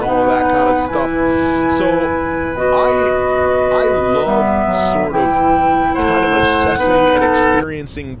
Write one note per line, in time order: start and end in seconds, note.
0.00 0.89 B3
0.00 0.88 D#4
0.00 5.92 B4
0.00 0.87 F#5
0.87 2.55 E3
0.87 2.56 E4
0.87 2.55 G#5
2.55 4.24 B3
2.55 4.24 F#4
2.55 4.24 D#5
4.24 4.66 G3
4.24 5.09 B3
4.24 5.09 E5
4.66 5.08 F#3
5.10 5.94 E3
5.10 6.77 E4
5.10 5.94 G5
5.93 6.76 A3
5.93 6.78 C5
5.93 7.63 F#5
6.76 7.61 B3
6.76 7.62 D#4
6.76 7.20 B4
7.20 7.62 A4